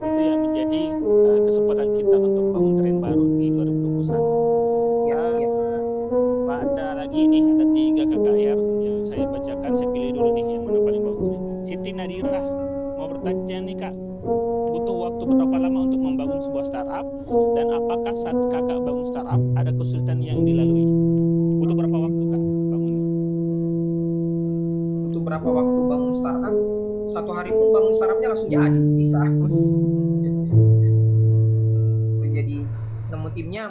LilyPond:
\new Staff \with { instrumentName = "tuba" } { \time 4/4 \tempo 4 = 59 dis'4 gis4 g8 f8 dis4 | ais2 b8 cis'8 dis'4 | gis4 cis'8 b8 ais8 gis8 fis4 | cis'4 fis4 ais4 c'4 |
cis'4 ais4 b4 b,4 | e1~ | e4 b4 gis4 a4 | d4 e4 a,2 | }